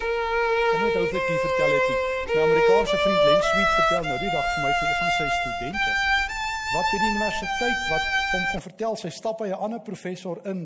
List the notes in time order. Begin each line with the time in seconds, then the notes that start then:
0.00 A#4
1.11 C5
2.27 A#4
2.86 D5
3.42 E5
4.03 F5
5.72 G5
6.28 A5
7.42 G5